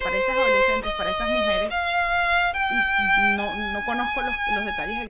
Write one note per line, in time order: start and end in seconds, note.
0.00 0.81 C5
0.83 1.67 D#5
1.70 2.54 F5
2.54 3.38 G5
3.38 5.07 G#5